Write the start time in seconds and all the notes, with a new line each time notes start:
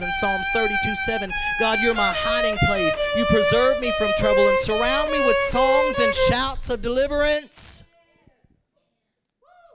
0.00 G5
1.29 G#5
1.71 G5
1.95 F5
2.13 D#5
2.55 F5
2.75 D#5
2.96 D5
3.83 D#5
4.21 C5
4.69 D#5
5.08 C#5
5.53 C5
5.93 C#5
6.15 C5